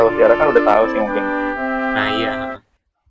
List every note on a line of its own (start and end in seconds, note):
0.00 0.51 D3
0.00 0.78 F4
0.00 1.03 A4
0.00 1.53 D5
0.51 0.77 D4
0.78 1.05 C4
0.78 1.04 E4
1.05 1.55 B3
1.05 1.56 D4
1.05 2.56 G4
1.55 2.56 C4
1.55 2.56 E5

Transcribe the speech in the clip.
tahu sejarah kan udah tahu sih mungkin. Nah iya. heeh.